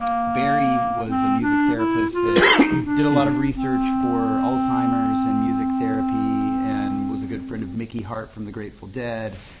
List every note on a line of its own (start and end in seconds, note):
0.00 1.06 A#3
1.07 1.40 C4
1.40 1.75 D4
1.75 2.10 E4
2.11 2.47 F4
2.48 2.82 D#4
2.82 3.52 D4
3.52 7.76 C4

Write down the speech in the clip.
Barry was a music therapist that did a lot of research for Alzheimer's and music therapy and was a good friend of Mickey Hart from the Grateful Dead.